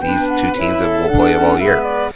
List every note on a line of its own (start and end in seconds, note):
0.00 0.53 B3
0.00 0.56 D4
0.00 0.81 B4
0.00 0.26 G5
0.28 0.54 F#5
0.55 1.07 C#4
0.55 1.09 E4
0.55 1.07 E5
0.81 1.59 A4
1.07 1.59 D4
1.07 1.33 D4
1.07 1.59 F#5
1.33 1.59 C#4
1.59 2.11 G#3
1.59 2.11 B3
1.59 2.11 B4
1.59 1.83 E5
1.83 2.09 D5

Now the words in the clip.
these two teams have, will play of all year.